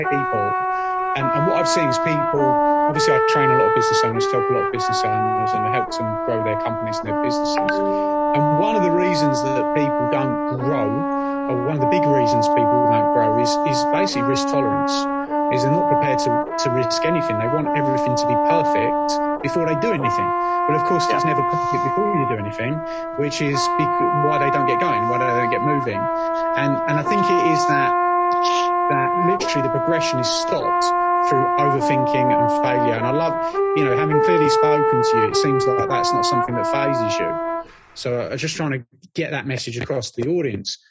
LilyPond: \new Staff \with { instrumentName = "trombone" } { \time 4/4 \tempo 4 = 51 fis'4 e'4 d'8 a'4 g'8 | fis'4 e'4 d'2~ | d'4 cis'4 d'2 | cis'4 d'4 e'4 d'4~ |
d'8 e'8 f'2 e'4 | f'2 e'4 f'4~ | f'4 e'4 f'4 d'4 | e'8 g'8 a'4 g'8 f'8 e'4 | }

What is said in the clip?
people, and, and what I've seen is people, obviously I train a lot of business owners, help a lot of business owners and help them grow their companies and their businesses. And one of the reasons that people don't grow, or one of the big reasons people don't grow is, is basically risk tolerance is they're not prepared to, to risk anything. They want everything to be perfect before they do anything. Well, of course, yeah. it's never perfect before you do anything, which is why they don't get going, why they don't get moving. And, and I think it is that, that literally the progression is stopped through overthinking and failure. And I love, you know, having clearly spoken to you, it seems like that's not something that phases you. So I'm just trying to get that message across to the audience.